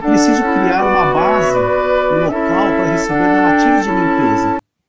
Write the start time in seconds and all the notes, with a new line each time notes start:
0.00 D4 A4 F#5
0.39 C#4 E4
0.75 B3 F#4 D5
1.15 C#5 E5
1.53 B4 D5
2.28 C#4 E4 A4 E5
3.07 D4 F#5
3.44 G5
3.84 C#4 E4 A5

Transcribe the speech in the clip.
preciso criar uma base, um local para receber donativos de limpeza,